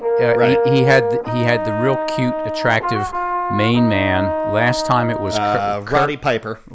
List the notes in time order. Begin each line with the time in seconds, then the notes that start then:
0.00 A#3
1.25 D#4
2.82 F4
2.94 F#4
3.12 F4
3.75 D#4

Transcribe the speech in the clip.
uh, Right. he, he had he had the real cute, attractive main man. Last time it was uh, Kurt, Roddy Piper.